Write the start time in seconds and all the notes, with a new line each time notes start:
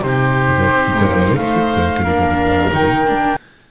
0.00 C3 D#4 C5
0.06 G4
0.69 C4
1.00 A#3
1.35 A3 C5 F5
2.03 A#3 D4 A#4
2.71 D#3 D#4 G5
3.06 D4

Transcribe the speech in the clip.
Also hat die Mhm. dieser Lieferverzögerung oder woher kommt das?